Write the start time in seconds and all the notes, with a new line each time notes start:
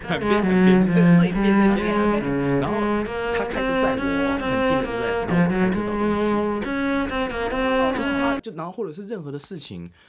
0.03 A#3
0.21 G#3
0.42 F#3
0.87 F3
1.34 G3
1.78 G#3
2.21 C#3
2.66 G#3
3.05 A#3
3.54 C4
3.98 C#4
4.40 C4
4.84 A#3
5.29 F3
5.49 F#3
5.73 G#3
6.64 C#4
7.09 C4
7.30 A#3
7.50 C4
7.96 C#4